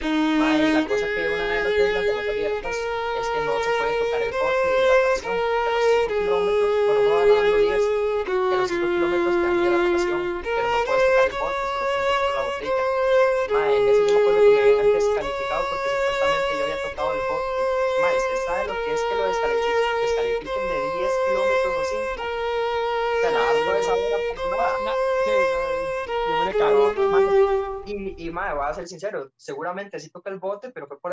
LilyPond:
\new Staff \with { instrumentName = "violin" } { \time 4/4 \tempo 4 = 69 dis'4 gis'2 ais'4~ | ais'4 c''4 ais'4 gis'4~ | gis'4. fis'8 f'2 | ais'8 c''8 cis''4. c''4 gis'8~ |
gis'4. cis''2 c''8~ | c''4. ais'2 c''8~ | c''4. ais'2~ ais'8 | c''2 ais'8 gis'8 g'4 | }